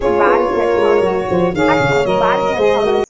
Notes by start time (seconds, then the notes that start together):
0.00 C#4 F4 G#4 C#5
0.25 B3
0.51 A#3 A#4
0.76 G#3
1.00 F#3 F#4
1.29 F3 C5
1.53 D#3 G#4 C#5 F5
1.79 C#3
2.05 F#3 A#4 D#5
2.56 G#3 G#4 C5
2.81 F#4 A#4